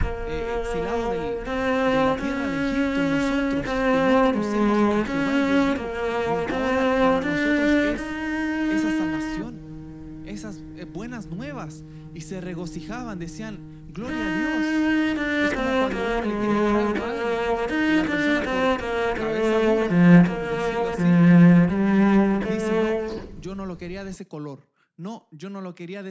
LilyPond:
\new Staff \with { instrumentName = "cello" } { \time 4/4 \tempo 4 = 83 ais2 c'4 cis'4~ | cis'4 c'4 gis4 cis'4 | ais4 c'4 d'4 dis'4~ | dis'4 dis2.~ |
dis2.~ dis8 dis'8~ | dis'4 d'8 c'8 ais8 gis4 ais8~ | ais8 dis'8 d'8 c'8 ais8 a4 f8 | ais4 f4 g4 a4 | }